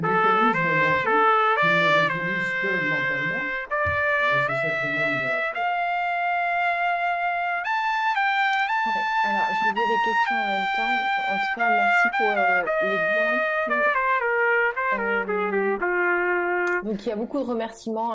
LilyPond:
\new Staff \with { instrumentName = "trumpet" } { \time 4/4 \tempo 4 = 114 a'4 c''4 a'4 d''4 | c''2. d''4~ | d''8 e''2 f''4.~ | f''2~ f''8 a''4 g''8~ |
g''8 a''2 ais''4 g''8~ | g''2 f''4 g''8 f''8 | dis''2 d''8 c''8 ais'4 | c''8 ais'8 gis'8 g'8 f'2 | }